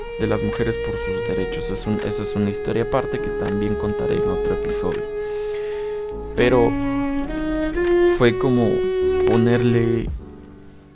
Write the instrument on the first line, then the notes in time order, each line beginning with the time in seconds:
viola
0.00 A#4
1.83 G#4
6.36 C#4
7.28 D#4
7.74 F4
8.20 F#4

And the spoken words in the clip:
de las mujeres por sus derechos. Es esa es una historia aparte que también contaré en otro episodio. Pero fue como ponerle